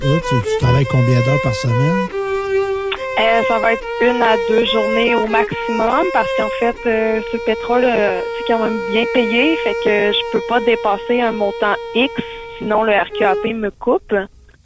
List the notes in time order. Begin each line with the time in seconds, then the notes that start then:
0.01 C5
0.22 B4
0.44 A4
0.61 B4
0.83 C5
1.67 B4
2.11 G4
2.97 C5
3.81 A#4
4.65 C5
5.05 A#4
5.28 G#4
5.49 A#4
5.89 C5
6.76 A#4
13.08 G#4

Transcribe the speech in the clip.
Là? Tu, tu travailles combien d'heures par semaine? Euh, ça va être une à deux journées au maximum parce qu'en fait, euh, ce pétrole, euh, c'est quand même bien payé, fait que je peux pas dépasser un montant X, sinon le RQAP me coupe.